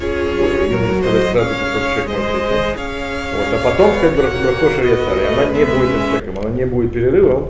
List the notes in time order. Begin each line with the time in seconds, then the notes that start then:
0.00 C#4 F4 G#4 C#5
0.69 F#3 F#4 A#4
1.01 C5 D#5
1.37 C#4 G#4 C#5 F5
2.05 G#3 C5 D#5
2.75 C#4 C#5 F5
3.79 B3
4.13 A#3 F#4 F#5
4.82 B3 B4 D#5
5.17 A3
5.50 G#3 B3 E5
5.85 C#4